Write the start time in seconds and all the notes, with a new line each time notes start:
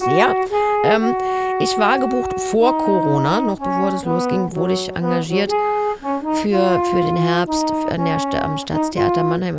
0.00 F#4
0.49 G#4
0.98 F#4
2.57 D#4
3.56 C#4
4.03 B3
4.49 F#3
5.00 B3
5.25 F#3
5.47 G#4
6.00 C#4
6.22 D#4
6.48 F4
7.44 D#4
7.93 C#4
8.69 D#4
8.92 F4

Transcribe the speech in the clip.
sehr. Ähm, ich war gebucht vor Corona, noch bevor das losging, wurde ich engagiert für, für den Herbst an der, am Staatstheater Mannheim